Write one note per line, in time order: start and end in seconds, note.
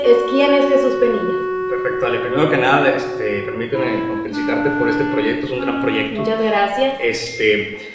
0.00 3.67 F#4
3.70 4.29 E4
4.29 5.51 D4
5.53 6.13 C#4
6.13 6.74 A3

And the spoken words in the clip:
es quién es Jesús Penilla. Perfecto, Ale. Primero que nada, este, permíteme felicitarte por este proyecto, es un gran proyecto. Muchas gracias. Este,